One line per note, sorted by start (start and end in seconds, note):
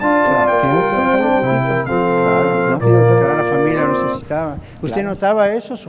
0.00 0.23 D4
0.00 1.19 F4
0.00 0.71 D5
0.00 0.47 A5
0.26 0.49 C4
0.47 0.69 A#3
0.47 1.85 G5
0.69 0.92 G3
0.69 0.92 A#4
0.92 1.42 C4
0.92 1.61 C5
1.19 1.42 D4
1.42 1.88 C3
1.42 1.87 E4
1.64 1.86 A#4
1.85 2.80 F3
1.85 2.80 C4
1.85 2.79 A4
1.85 2.78 F5
2.79 3.23 A#2
2.79 3.73 A#3
2.79 4.18 F4
2.79 4.19 D5
3.23 4.16 A#3
3.74 4.21 C4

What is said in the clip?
Claro. Tiene que bajarle un poquito. Claro. Pues no, pues yo claro, la familia lo necesitaba. ¿Usted notaba eso?